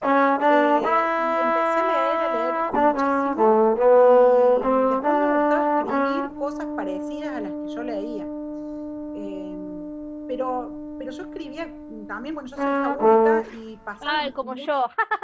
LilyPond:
\new Staff \with { instrumentName = "trombone" } { \time 4/4 \tempo 4 = 143 cis'4 d'4 e'2~ | e'2~ e'8 d'8 cis'4 | a4 b2 c'4 | d'2 cis'4 d'4~ |
d'1~ | d'1~ | d'1~ | d'2 cis'4 a4 | }